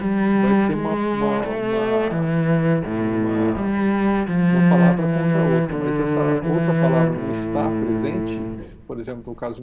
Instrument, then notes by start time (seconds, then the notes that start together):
cello
0.00 G3
0.72 G#3
1.44 A3
2.11 E3
2.85 A2
3.55 G3
4.27 F3
4.97 E3
5.71 D3
6.42 E3
7.15 A2